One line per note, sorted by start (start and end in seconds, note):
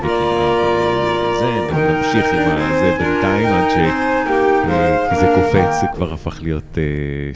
0.00 1.70 A#3
0.00 1.69 F4
0.00 1.71 A#5
0.07 1.72 D5
1.71 2.14 D#3
1.71 2.98 D#4
1.71 2.56 A#4
1.71 2.55 G5
2.14 2.35 D#4
2.35 2.56 D4
2.55 2.99 C4
2.55 2.98 C5
2.55 3.40 G#5
2.98 3.40 D4
2.98 3.41 F4
2.98 3.82 A#4
3.40 3.82 D#4
3.40 5.10 D#4
3.40 3.85 G5
3.83 4.25 C4
3.83 4.25 C5
3.83 4.27 G#5
4.26 4.68 A#3
4.26 4.68 G4
4.26 4.67 G5
4.67 5.11 G#3
4.67 5.08 C5
4.67 5.52 F5
5.08 5.54 A#3
5.08 5.50 D4
5.08 5.93 A#4
5.50 5.96 D#3
5.50 5.92 A#3
5.50 5.97 G5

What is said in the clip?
וקנאה וזה, נמשיך עם זה בינתיים עד ש... אה, כי זה קופץ, זה כבר הפך להיות אה,